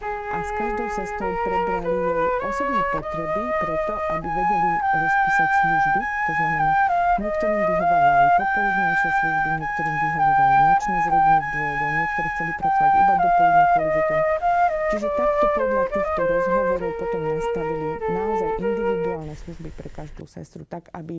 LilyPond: \new Staff \with { instrumentName = "flute" } { \time 4/4 \tempo 4 = 100 gis'2 ais'4 b'4 | cis''4 dis''2 gis''4 | g''2 gis''4 g''8 f''8 | dis''4 f''4 g''2 |
gis''4 g''4 gis''8 g''8 gis''4~ | gis''4 g''4 f''4 dis''4 | f''8 dis''8 d''4 c''8 d''16 dis''16 c''4 | ais'2 a'4 ais'4 | }